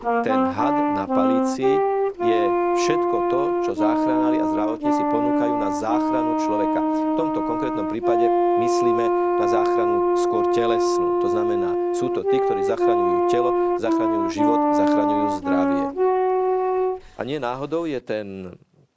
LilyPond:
\new Staff \with { instrumentName = "saxophone" } { \time 4/4 \tempo 4 = 113 ais8 c'8 d'4 c'4 g'4 | f'2. dis'4~ | dis'4 d'2 dis'4~ | dis'2. f'4~ |
f'1~ | f'2. g'4 | f'2 e'4 d'4~ | d'4 cis'4 fis'2 | }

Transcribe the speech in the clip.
ten had na palíci je všetko to, čo záchranári a zdravotníci ponúkajú na záchranu človeka. V tomto konkrétnom prípade myslíme na záchranu skôr telesnú. To znamená, sú to tí, ktorí zachraňujú telo, zachraňujú život, zachraňujú zdravie. A nie náhodou je ten